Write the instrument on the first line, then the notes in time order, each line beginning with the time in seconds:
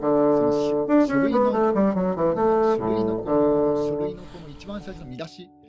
bassoon
0.00 D3
0.87 D4
1.07 C#4
1.31 B3
1.51 A3
1.74 G3
1.94 F#3
2.15 E3
2.35 A3
2.77 A2
3.25 D3